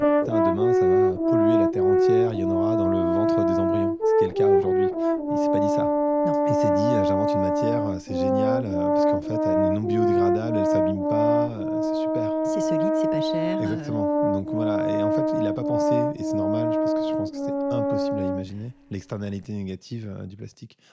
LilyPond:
\new Staff \with { instrumentName = "horn" } { \time 4/4 \tempo 4 = 104 d'8 e'8 fis'4 e'4 fis'4 | e'2. a'8 g'8 | fis'8 e'8 d'2.~ | d'2 c'4 d'4 |
dis'4 f'4 dis'4 d'4 | dis'1 | d'4 dis'2 d'4 | dis'2 cis'2 | }